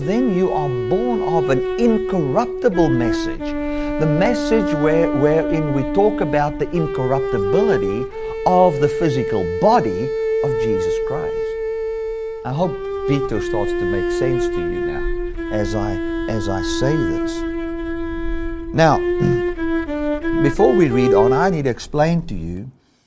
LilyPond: \new Staff \with { instrumentName = "viola" } { \time 4/4 \tempo 4 = 89 fis'1 | e'4 d'2.~ | d'2 g'2 | a'1~ |
a'2~ a'8. g'4 f'16~ | f'2~ f'8. e'4~ e'16~ | e'1 | f'4 e'8 d'8 e'8 f'8 g'4 | }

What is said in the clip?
then you are born of an incorruptible message. The message where, wherein we talk about the incorruptibility of the physical body of Jesus Christ. I hope Peter starts to make sense to you now as I, as I say this. Now, before we read on, I need to explain to you